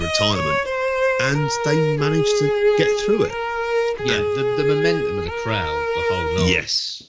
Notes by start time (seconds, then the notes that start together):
0.00 D#5
0.34 C#5
0.65 C5
1.33 A#4
1.97 G#4
3.29 A#4
3.97 G#4
5.26 A#4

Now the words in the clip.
retirement and they managed to get through it. Yeah, And- the the momentum of the crowd the whole night. yes.